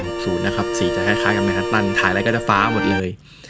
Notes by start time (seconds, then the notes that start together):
0.00 A#3 F4 D5 A#5
2.55 D4 A#4 G5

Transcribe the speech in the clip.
160 นะครับ สีจะคล้ายๆกับแมนฮัตตันถ่ายอะไรก็จะฟ้าหมดเลย